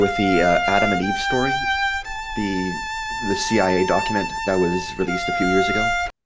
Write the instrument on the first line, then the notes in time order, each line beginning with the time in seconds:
violin
0.00 F5
1.02 G5
2.04 A5
5.07 F5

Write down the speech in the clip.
with the uh, adam and eve story the the cia document that was released a few years ago?